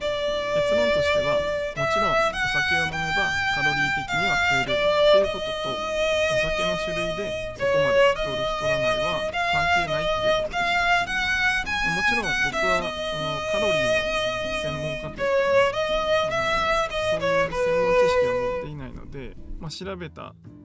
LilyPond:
\new Staff \with { instrumentName = "violin" } { \time 4/4 \tempo 4 = 103 d''2. e''4 | fis''4 g''2 f''4 | d''4 dis''2.~ | dis''4 cis''4 dis''2 |
f''4 dis''4 f''4 fis''4 | gis''4 fis''8 e''8 dis''2~ | dis''2 cis''4 dis''4 | e''4 dis''8 cis''8 b'2 | }